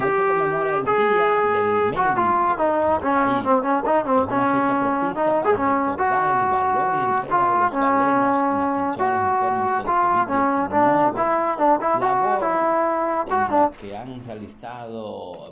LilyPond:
\new Staff \with { instrumentName = "trombone" } { \time 4/4 \tempo 4 = 140 g'2 gis'2~ | gis'8 fis'8 f'4 dis'4 cis'4 | c'8 cis'8 dis'8 c'8 cis'2 | dis'8. gis'16 cis'4 fis'2~ |
fis'4 f'4 cis'2~ | cis'4 fis'2 f'4 | cis'4 d'4 e'4 d'8 e'8 | fis'4 e'2 fis'8 d'8 | }